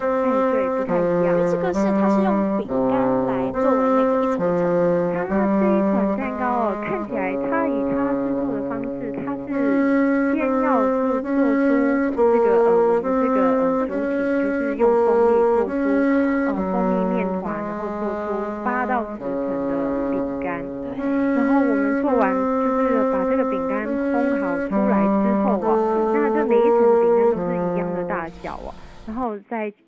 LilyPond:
\new Staff \with { instrumentName = "bassoon" } { \time 4/4 \tempo 4 = 68 c'4 f4 g4 c4 | c'4 f4 g4 gis4 | cis2~ cis8. cis'4 c'16~ | c'8. cis'4 ais4 c'4 cis'16~ |
cis'8. ais4 cis'4 fis4 gis16~ | gis4.~ gis16 cis2 cis'16~ | cis'4 c'2 cis'4 | g4 a4 ais4 f4 | }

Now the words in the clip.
哎，对，不太一样，因为这个是它是用饼干来作为那个一层一层的。它这一款蛋糕哦，看起来它以它制作的方式，它是先要做做出这个呃，我们这个呃主体就是用蜂蜜做出呃蜂蜜面团，然后做出八到十层的饼干。对。然后我们做完就是把这个饼干烘烤出来之后啊，那这每一层的饼干都是一样的大小哦，然后再。